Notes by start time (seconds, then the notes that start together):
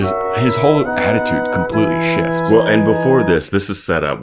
0.00 C#4 F#4 A#4 E5
0.43 E4
0.83 B3 D#4 B4 F#5
1.69 E3 E4 G#5
2.54 D#4